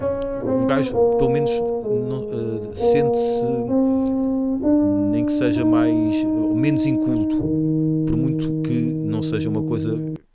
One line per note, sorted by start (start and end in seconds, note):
0.00 0.44 C#4
0.46 0.92 C4
0.93 1.82 A#3
1.82 2.74 G#3
2.79 3.68 A#3
3.68 4.60 C4
4.62 5.55 D4
5.55 7.40 D#4
7.41 10.16 D#3